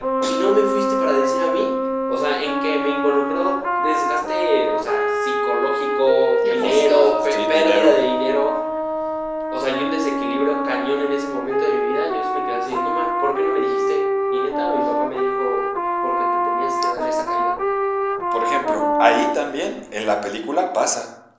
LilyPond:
\new Staff \with { instrumentName = "trombone" } { \time 4/4 \tempo 4 = 99 c'1 | cis'2 f'4 dis'4 | gis'2 ais'4 dis'4~ | dis'1 |
cis'2. gis'4 | fis'4 f'4 g'2 | d'4 g'4 f'2 | dis'8 f'8 g'4 f'8. dis'16 d'4 | }